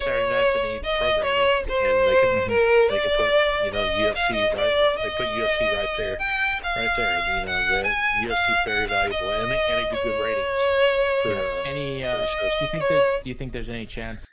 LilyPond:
\new Staff \with { instrumentName = "violin" } { \time 4/4 \tempo 4 = 145 cis''2 dis''4 cis''4 | c''2 ais'4 d''4~ | d''4 dis''4 f''8 dis''8 d''4 | dis''2. g''4 |
f''2 fis''4 gis''4 | f''4 fis''8 f''8 dis''2 | cis''1~ | cis''4 dis''2 cis''4 | }